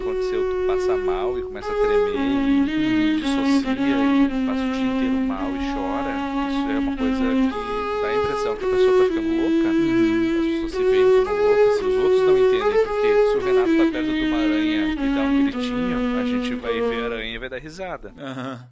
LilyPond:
\new Staff \with { instrumentName = "viola" } { \time 4/4 \tempo 4 = 112 fis'2. gis'4 | cis'4 dis'4 cis'8. c'16 cis'4 | c'2 cis'2~ | cis'4 c'4 gis'2 |
fis'4 e'2. | fis'4 gis'4 fis'4. gis'16 a'16 | gis'4 fis'8 e'8 dis'2 | cis'4 b2 ais4 | }